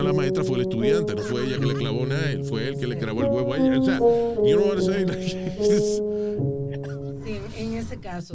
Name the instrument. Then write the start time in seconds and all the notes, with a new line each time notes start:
tuba
0.00 F#3
0.80 G#3
1.56 C#3
3.18 C#4
3.56 C4
4.00 A#3
4.35 G#3
4.78 F#3
5.57 G#3
6.38 C#3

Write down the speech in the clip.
a la maestra fue el estudiante, no fue ella que le clavó nada a él, fue él que le Sí. clavó el huevo a ella. O sea, you know what I'm saying? Like, Sí, en, ese caso.